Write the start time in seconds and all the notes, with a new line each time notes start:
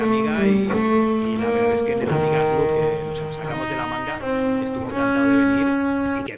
0.00 A3
0.35 G3
0.73 A3
1.39 A#3
2.10 D#3
3.50 D#4
4.20 C4
4.91 C#4